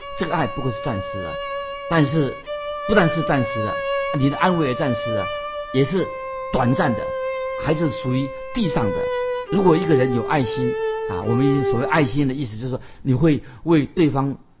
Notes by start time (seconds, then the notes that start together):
0.00 C#5
2.45 D5
3.33 C#5
4.19 D5
5.97 C5
8.61 B4
9.46 G4
10.40 A4
11.24 G4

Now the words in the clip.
这个爱不过是暂时的。但是不但是暂时的，你的安慰也暂时的，也是短暂的，还是属于地上的。如果一个人有爱心啊，我们已经所谓爱心的意思就是说，你会为对方